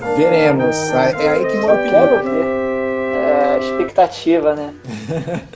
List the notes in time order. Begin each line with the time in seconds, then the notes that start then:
0.00 A#3 D4 A#4 F5
0.54 D#3 D#4 G5
0.87 D4
1.12 A3 C4 C5 F5
1.42 D#5
1.67 B3 G4 D5 G5
2.22 C4 C5 E5